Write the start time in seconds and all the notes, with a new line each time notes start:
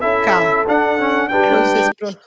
0.00 C#4 E4 A4 E5
0.67 D4 F#5
0.98 C#4
1.28 G3 D4 B4 G5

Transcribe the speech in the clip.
K. Kamtic.